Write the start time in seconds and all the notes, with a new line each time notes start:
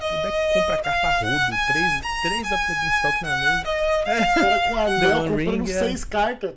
0.00 D#5
0.83 F5
1.24 F#5
1.51 G#5
2.02 A#5
2.43 G#5
3.23 F#5
3.64 D#5
4.05 F5
4.85 F#5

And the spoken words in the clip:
Deck compra carta rodo, três, três Up the Beanstalk na mesa. É. O cara com anel comprando Ring, é. seis cartas.